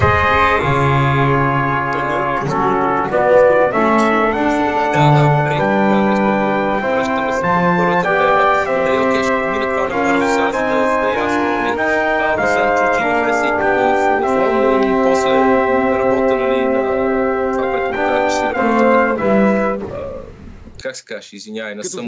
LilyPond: <<
  \new Staff \with { instrumentName = "trumpet" } { \time 4/4 \tempo 4 = 97 dis''4 cis''2. | a'4 d''4 e''4 fis''4~ | fis''4 g''2. | a''4 g''4 e''2 |
f''8 g''8 gis''2 g''4 | f''2 g''4 e''4~ | e''1~ | e''8 f''8 g''4 f''4 e''4 | }
  \new Staff \with { instrumentName = "flute" } { \time 4/4 c''4 gis'2. | fis'2 a'2~ | a'4 b'2 c''4~ | c''4 d''4 c''2 |
ais'4 c''4 ais'2 | c''4 ais'8 gis'8 g'2~ | g'1~ | g'2 c''4 b'4 | }
  \new Staff \with { instrumentName = "trombone" } { \time 4/4 gis'4 f'2. | cis'4 b4 cis'4 d'4~ | d'2. e'4 | f'4 g'2. |
f'4 dis'4 f'4 dis'4~ | dis'4 d'2 c'4~ | c'1~ | c'4 d'4 c'4 e'4 | }
  \new Staff \with { instrumentName = "double bass" } { \time 4/4 gis4 cis2. | fis4 b4 a4 d'4 | d4 g2 c'4 | f4 b4 c'2 |
cis'4 c'4 d'4 dis'4 | gis4 ais4 b4 c'4~ | c'1~ | c'4 b4 a4 g4 | }
>>